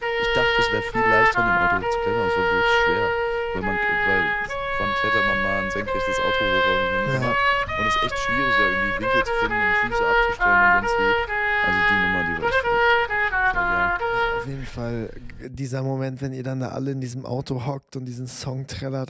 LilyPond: \new Staff \with { instrumentName = "oboe" } { \time 4/4 \tempo 4 = 133 ais'2 a'4 f'4 | ais'1 | gis'2 cis''2~ | cis''4 c''2. |
cis''4 dis''4 cis''2 | c''8 ais'8 gis'4 ais'4 f'4 | ais'4 gis'2~ gis'8 ais'16 c''16 | ais'4 gis'8 fis'8 f'4 ais'4 | }